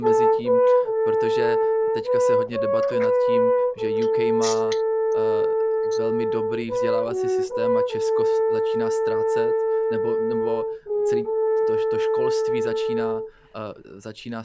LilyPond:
\new Staff \with { instrumentName = "horn" } { \time 4/4 \tempo 4 = 144 a'4 b'4 a'2~ | a'4 b'4 cis''4 b'4~ | b'4 a'2.~ | a'1 |
b'4 fis'4 b'4 a'4~ | a'1~ | a'2 gis'4 a'4~ | a'1 | }